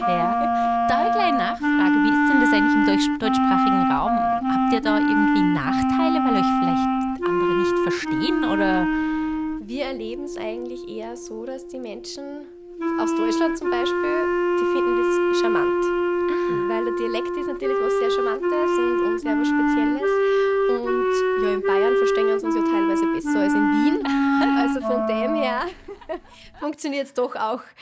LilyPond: \new Staff \with { instrumentName = "clarinet" } { \time 4/4 \tempo 4 = 75 ais2 d'2 | c'4 ais8 c'8 d'4 c'4~ | c'4 f'4 dis'2 | f'1 |
e'4 f'2.~ | f'2 g'4 f'4 | d'4 g'4 fis'4 g'4 | e'4 d'4 cis'4 a4 | }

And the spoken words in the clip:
Ja. Da habe ich gleich eine Nachfrage. Wie ist denn das eigentlich im deutsch deutschsprachigen Raum? Habt ihr da irgendwie Nachteile, weil euch vielleicht andere nicht verstehen oder? Wir erleben es eigentlich eher so, dass die Menschen aus Deutschland zum Beispiel, die finden das charmant. Aha. Weil der Dialekt ist natürlich was sehr Charmantes und, und sehr was Spezielles. Und ja, in Bayern verstehen wir uns ja teilweise besser als in Wien. Also von dem her funktioniert es doch auch